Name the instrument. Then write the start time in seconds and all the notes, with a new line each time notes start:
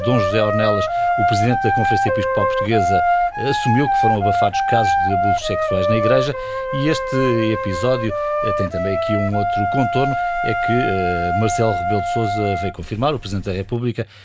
flute
0.00 D5
0.30 D#5
0.87 F5
1.48 G5
2.07 C5
2.70 F5
3.31 G#5
3.86 G5
4.19 F5
4.51 G5
5.09 F5
5.41 D#5
5.68 D5
6.32 C5
8.08 D5
8.70 E5
9.31 F5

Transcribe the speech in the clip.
Dom José Ornelas, o presidente da Conferência Episcopal Portuguesa, assumiu que foram abafados casos de abusos sexuais na Igreja e este episódio eh, tem também aqui um outro contorno, é que uh, Marcelo Rebelo de Sousa veio confirmar, o Presidente da República,